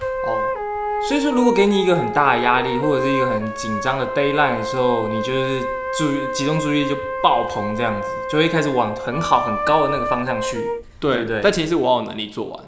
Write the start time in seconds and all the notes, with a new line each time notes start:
0.00 C5
0.55 G#4
1.10 A#4
1.69 G#4
2.53 A#4
2.82 C5
3.39 C#5
3.97 C5
9.10 D5
10.25 C5
10.53 A#4